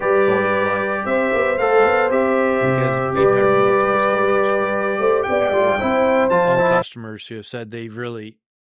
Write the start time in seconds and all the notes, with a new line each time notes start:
0.00 G3 G4 B4 D5
1.05 C4 C5 E5
1.33 B3
1.57 A3 A4 F5
1.85 B3
2.10 C4 G4 E5
2.61 C3
3.14 G3 B4 D5
4.99 A3 C5
5.23 G5
5.29 B3 D5
5.51 G3 F4
5.79 C4 E4 C5
6.29 F3 F4 A5
6.58 E4